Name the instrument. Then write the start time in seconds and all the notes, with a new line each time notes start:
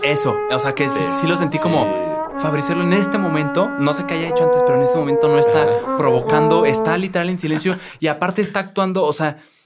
trombone
0.00 G#4
0.76 C#4
1.51 D#4
2.30 C#4
4.27 B3
5.05 A#3
5.84 C4
6.02 A#3
6.22 A3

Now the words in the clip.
Eso, o sea que sí, lo sentí como Fabricerlo en este momento, no sé qué haya hecho antes, pero en este momento no está Ajá. provocando, está literal en silencio y aparte está actuando, o sea,